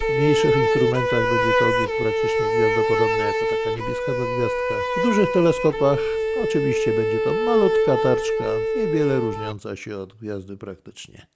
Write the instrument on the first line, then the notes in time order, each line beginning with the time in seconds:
violin
0.00 A4
0.94 B4
1.86 A4
3.79 B4
5.71 A4